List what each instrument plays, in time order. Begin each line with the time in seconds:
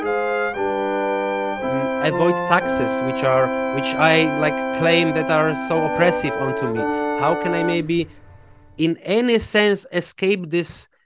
0.00 tuba G#3, trombone G#4, horn C5, trumpet F5
0.53 tuba G3, trombone D4, horn B4, trumpet G5
1.55 trombone E4, horn C5
1.62 tuba C4
2.08 tuba F3, trombone F4, trumpet A5
2.59 tuba C4, trombone E4, trumpet G5
5.72 tuba B3, trombone D4, horn B4
6.22 tuba C#4, trombone E4, horn A4
6.74 trombone D4, tuba D4, trumpet F#5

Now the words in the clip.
mm, avoid taxes which are which i like claim that are so oppressive onto me how can i maybe in any sense escape this